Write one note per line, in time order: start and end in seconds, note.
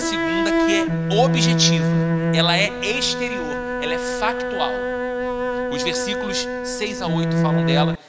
0.00 0.87 E4
0.87 2.64 E3
2.66 7.05 B3
7.05 7.93 E3